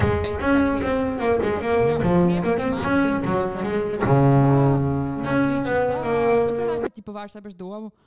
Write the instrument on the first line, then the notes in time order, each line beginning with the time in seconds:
double bass
0.00 G#3
0.40 C#4
0.82 C4
1.19 A#3
1.42 G#3
1.61 A#3
2.02 F3
2.43 A#3
2.57 C4
2.83 C#4
3.24 F#3
3.62 G#3
4.03 C#3
5.25 C#4
5.65 B3
6.03 A#3